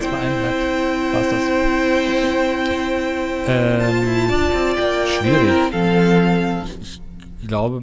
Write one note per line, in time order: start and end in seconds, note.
0.00 3.79 C4
0.00 3.81 E4
0.00 4.28 C5
0.00 3.79 G5
3.79 4.03 F4
3.79 5.24 F4
3.79 4.74 A5
4.05 4.28 E4
4.28 4.52 D4
4.28 5.24 D5
4.53 4.76 C4
4.75 5.24 A#3
4.75 5.70 G5
5.24 5.72 C4
5.24 5.71 E4
5.24 5.47 C5
5.47 5.71 A#4
5.71 6.68 F3
5.71 6.66 C4
5.71 6.66 A4
5.71 6.66 F5